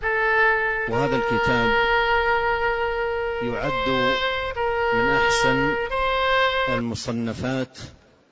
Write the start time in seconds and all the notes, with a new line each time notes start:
0.01 A4
0.91 A#4
3.63 C5
4.55 A#4
5.90 C5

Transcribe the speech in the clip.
وهذا الكتاب يعد من أحسن المصنفات